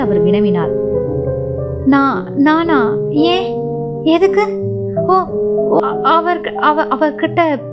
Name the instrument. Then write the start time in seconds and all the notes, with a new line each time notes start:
tuba
0.00 G#3
1.07 C#3
2.11 F#3
2.64 G#3
3.15 A#3
4.20 G3
5.27 G#3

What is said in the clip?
அவர் வினவினார். நான் நானா? ஏன் எதுக்கு? ஓ ஓ, அவர் அவ அவர்கிட்ட